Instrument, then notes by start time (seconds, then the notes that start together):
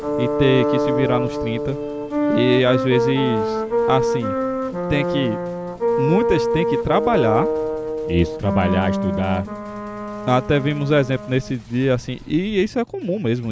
bassoon
0.00 D3
2.09 D4
2.65 C4
2.89 A#3
3.13 A3
3.69 A#3
4.20 C4
4.71 F3
5.79 A#3
6.85 D#3
8.42 G3
9.44 G#3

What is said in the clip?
e ter que se virar nos 30. E às vezes, assim, tem que. Muitas têm que trabalhar Isso, trabalhar, estudar. Até vimos exemplo nesse dia assim, e isso é comum mesmo.